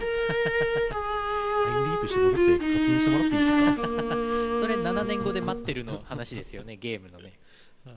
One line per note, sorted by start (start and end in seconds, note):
0.00 0.91 A#4
0.91 2.09 G#4
2.10 2.34 F#4
2.36 2.60 F4
2.60 3.30 D#4
3.30 3.76 D4
3.76 5.65 A#3